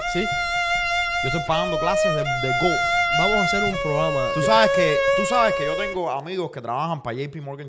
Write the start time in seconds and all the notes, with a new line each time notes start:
0.00 F5
1.51 D#5
2.24 F5
3.72 C#5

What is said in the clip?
Sí. Yo estoy pagando clases de, de golf. Vamos a hacer un programa. Tú Yo- sabes que tú sabes que yo tengo amigos que trabajan para JP Morgan